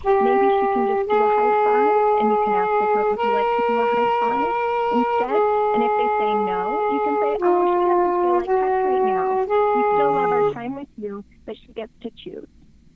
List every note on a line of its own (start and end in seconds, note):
0.03 1.06 G4
1.06 3.16 G#4
3.16 5.26 A#4
5.27 7.37 G#4
7.37 8.42 F4
8.43 9.46 F#4
9.46 10.51 G#4